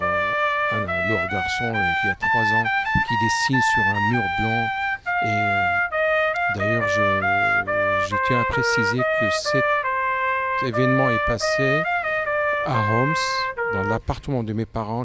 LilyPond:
\new Staff \with { instrumentName = "trumpet" } { \time 4/4 \tempo 4 = 137 d''2 e''4 fis''4 | g''4 a''4 g''8 a''8 ais''4 | a''4 ais''8 g''2 f''8~ | f''4. dis''4 f''8 dis''8 d''8~ |
d''8 f''4 d''4 c''4 ais'8~ | ais'8 dis''4 d''4 c''4.~ | c''8 d''4. dis''4 f''8 dis''8 | d''4 c''2 ais'4 | }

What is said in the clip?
euh, leur garçon euh, qui a trois ans, qui dessine sur un mur blanc. Et euh, d'ailleurs, je, je tiens à préciser que cet événement est passé à Homs, dans l'appartement de mes parents,